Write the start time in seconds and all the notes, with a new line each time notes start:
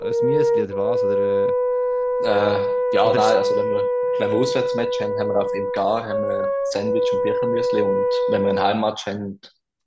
0.00 A#4
0.69 B4
6.07 C#5
6.75 B4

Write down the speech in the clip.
ein Müsli oder was? Oder, äh, ja, nein, also wenn wir, wenn wir Auswärtsmatch haben, haben wir auf im Gar, haben wir Sandwich und Birchenmüsli und wenn wir ein Heimmatch haben,